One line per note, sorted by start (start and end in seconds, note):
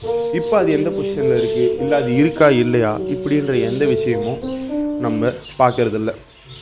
0.03 0.58 A#3
0.58 1.17 G3
1.17 1.76 A3
1.78 2.36 A#3
2.36 2.95 D#4
2.96 3.52 F#3
3.52 3.81 G3
3.81 4.10 A3
4.10 4.40 A#3
4.41 4.68 C4
4.68 5.27 D4